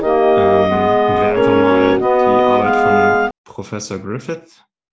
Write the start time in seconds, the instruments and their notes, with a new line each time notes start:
0.00 bassoon D#3, clarinet A#3 D#5, horn G4
0.68 bassoon G#3, clarinet B3, horn G#4
1.32 bassoon A#3, clarinet C#4 C#5
1.66 horn F#4
2.00 clarinet B3 D#5, bassoon B3
2.62 bassoon G#3, horn G#4, clarinet F5